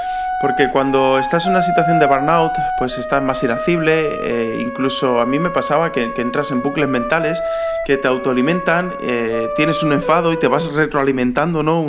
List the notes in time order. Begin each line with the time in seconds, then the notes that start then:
0.00 F#5
0.74 G#5
1.44 F5
2.15 F#5
2.87 D#5
4.29 C#5
6.77 D5
7.16 E5
7.89 C#5
9.30 D5
10.01 B4